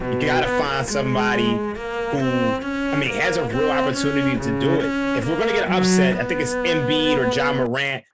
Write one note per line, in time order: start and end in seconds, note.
0.00 0.42 B2
0.42 0.64 B3
0.65 0.87 A#3
0.89 1.75 G#3
1.75 2.19 A#3
2.19 2.62 C4
2.62 3.06 C#4
3.06 3.50 A#3
3.53 3.93 C4
3.93 4.37 C#4
4.38 4.80 C#3
4.80 5.22 C#4
5.22 5.66 A#3
5.67 6.11 F#3
6.13 7.66 B3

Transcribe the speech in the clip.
You got to find somebody who, I mean, has a real opportunity to do it. If we're going to get upset, I think it's Embiid or Ja Morant.